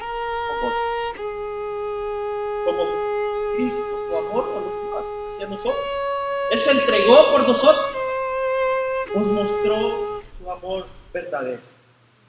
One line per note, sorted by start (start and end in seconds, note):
0.00 1.13 A#4
1.17 5.68 G#4
5.68 7.93 C#5
7.93 9.06 C5
9.08 10.21 G#4